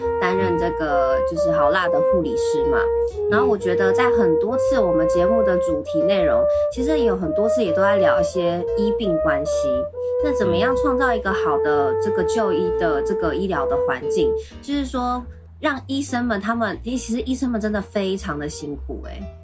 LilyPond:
\new Staff \with { instrumentName = "horn" } { \time 4/4 \tempo 4 = 133 ais'2 c''4 d''4 | c''4 ais'2 gis'4 | ais'2 c''2~ | c''4 d''2 ais'4 |
dis''4 d''4. c''8 ais'4 | dis''4 d''4 b'2~ | b'4 a'2.~ | a'2 b'4 a'4 | }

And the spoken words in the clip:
担任这个就是好辣的护理师嘛，然后我觉得在很多次我们节目的主题内容，其实也有很多次也都在聊一些医病关系，那怎么样创造一个好的这个就医的这个医疗的环境，就是说让医生们他们，其实医生们真的非常的辛苦诶，